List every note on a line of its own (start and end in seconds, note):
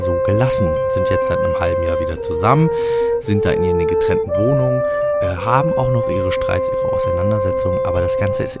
0.00 2.14 C5
2.16 3.23 A#4
3.24 4.28 A4
4.28 5.35 D5
5.37 8.58 C5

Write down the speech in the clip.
so gelassen. Sind jetzt seit einem halben Jahr wieder zusammen, sind da in ihren getrennten Wohnungen, äh, haben auch noch ihre Streits, ihre Auseinandersetzungen, aber das Ganze ist